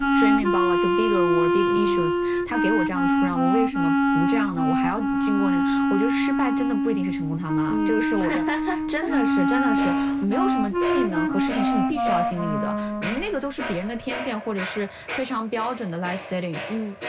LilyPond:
\new Staff \with { instrumentName = "clarinet" } { \time 4/4 \tempo 4 = 146 cis'4 f'2.~ | f'2 dis'4 cis'4 | c'4 cis'2 c'4 | cis'1~ |
cis'2 dis'2~ | dis'2 cis'2~ | cis'4 c'4 f'4 dis'8 cis'8 | c'4 ais4 gis2 | }